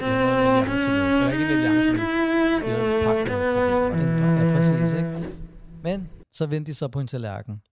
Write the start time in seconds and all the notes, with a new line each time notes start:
0.00 C4
0.66 C#4
1.30 D#4
1.97 E4
2.61 A3
3.28 B3
3.92 E3